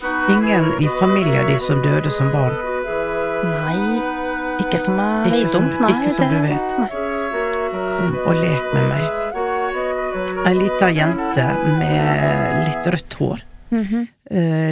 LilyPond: <<
  \new Staff \with { instrumentName = "flute" } { \time 4/4 \tempo 4 = 148 b'4. cis''8 dis''4 e''4 | dis''2. e''4~ | e''4 fis''2.~ | fis''4 gis''2. |
fis''4 e''2. | dis''2 e''4 fis''4 | dis''4 cis''4 dis''4 e''8 fis''8 | gis''4 fis''4 e''2 | }
  \new Staff \with { instrumentName = "oboe" } { \time 4/4 fis'4 gis'8 ais'8 b'4 cis''4 | b'1~ | b'1~ | b'1~ |
b'4 cis''2 ais'4 | b'2. cis''4~ | cis''8 b'4 ais'8 b'4 gis'8 a'8 | b'4. a'8 gis'2 | }
  \new Staff \with { instrumentName = "clarinet" } { \time 4/4 dis'4 e'4 fis'2~ | fis'4 gis'4 a'8 fis'8 gis'4~ | gis'4 dis'2.~ | dis'4 e'2. |
fis'4 gis'4 fis'2~ | fis'2 gis'4 fis'4~ | fis'2. e'4~ | e'4 dis'4 b2 | }
  \new Staff \with { instrumentName = "bassoon" } { \time 4/4 b4 e4 b4 ais4 | b4 gis4 b4 e4~ | e4 b2.~ | b4 e2 e'4 |
dis'4 cis'4 ais4 fis4 | b4. ais8 gis4 ais4 | b4 fis4 b4 cis'4 | b4 b,4 e2 | }
>>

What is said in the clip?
Ingen i familien din som døde som barn? Nei, ikke som jeg vet som om. Nei, ikke som det, du vet. Nei. Kom og lek med meg. Ei lita jente med litt rødt hår. Mm -hmm.